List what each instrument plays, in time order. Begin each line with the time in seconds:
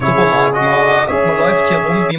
0.00 tuba C#3, trombone E4, horn G#4, trumpet C#5
0.53 trombone F#4, trumpet D#5
1.07 tuba C#4, trombone G#4, horn C#5, trumpet E5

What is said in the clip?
Supermarkt, man, man läuft hier rum, wie